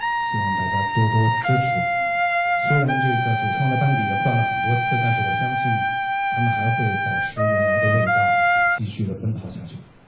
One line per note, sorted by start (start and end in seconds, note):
0.00 1.43 A#5
1.43 2.86 F5
2.87 7.33 G5
7.36 8.06 D#5
8.06 8.78 F5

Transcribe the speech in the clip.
希望大家多多支持。虽然这个主创的班底也换了很多次，但是我相信他们还会保持原来的味道，继续的奔跑下去。